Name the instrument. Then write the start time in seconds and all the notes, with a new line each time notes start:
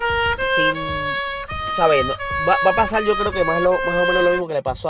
oboe
0.00 A#4
0.38 C5
0.74 C#5
1.48 D#5
2.18 C#5
2.93 D#5
3.31 C#5
3.71 C5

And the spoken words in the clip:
sin, ¿sabes? va, a pasar yo creo que más, más o menos lo mismo que le pasó